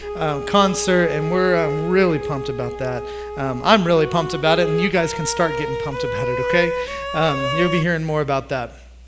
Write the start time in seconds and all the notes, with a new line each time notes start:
0.00 G#4
3.93 F#4
4.43 G#4
4.94 A#4
5.91 B4
6.86 C#5